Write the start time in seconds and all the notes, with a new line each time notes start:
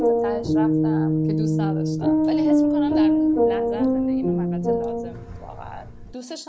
0.00 A#3
0.45 D#3
2.02 D#4
2.44 D4
2.91 D#4
3.36 A#3
3.78 C4
4.22 F3
4.64 A#3